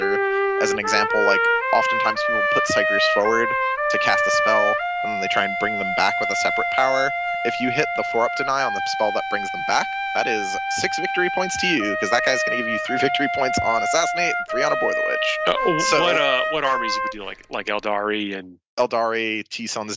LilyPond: \new Staff \with { instrumentName = "trumpet" } { \time 4/4 \tempo 4 = 112 g'4. a'8 ais'4 c''4 | d''4 dis''4 c''4 d''4~ | d''4 f''2.~ | f''1 |
g''1~ | g''2 dis''2 | f''2. dis''4~ | dis''4 c''4 dis''4 c''4 | }